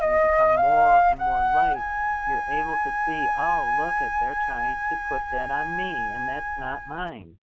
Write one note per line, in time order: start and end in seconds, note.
0.00 0.56 D#5
0.56 1.14 F5
1.18 1.74 F#5
1.74 7.07 G#5